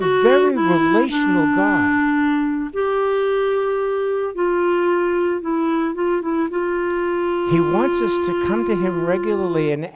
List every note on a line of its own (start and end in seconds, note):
0.00 0.52 F#4
0.53 1.07 E4
1.08 2.71 D4
2.73 4.35 G4
4.35 5.41 F4
5.41 5.94 E4
5.94 6.21 F4
6.21 6.48 E4
6.49 9.73 F4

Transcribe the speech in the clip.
very relational God. He wants us to come to Him regularly and